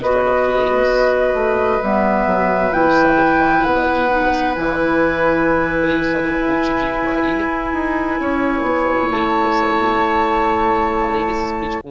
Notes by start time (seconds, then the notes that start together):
0.00 B3 F#4 B4 D#5
1.33 A3
1.82 G3 B3 E5
2.26 F#3
2.71 E3 E4 G5
3.63 B3 F#5
4.08 D#4
4.55 E3 E4 G#5
6.39 E4
7.73 D#4
8.19 C#4 C#5
8.61 B3
9.10 A3 A5